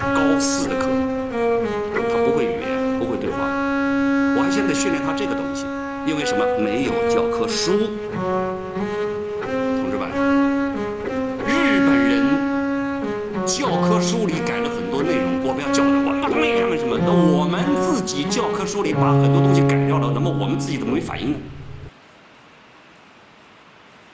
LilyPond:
\new Staff \with { instrumentName = "double bass" } { \time 4/4 \tempo 4 = 92 cis'4 c'4 ais8 gis8 ais4 | c'4 cis'2.~ | cis'4. b4 ais4 gis8~ | gis8 fis4 gis4 c'4 cis'8~ |
cis'8 gis8 c'8 cis'2~ cis'8 | gis8 fis8 f4 ais4 c'4 | cis'4 ais4 f4 fis4 | gis4 cis2. | }